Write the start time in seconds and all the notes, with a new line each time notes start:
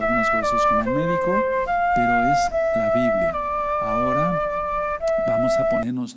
0.00 E5
0.41 D5
0.85 C5
1.66 F5
2.50 E5
3.32 D5
4.99 E5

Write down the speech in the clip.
algunas cosas como médico, pero es la Biblia. Ahora vamos a ponernos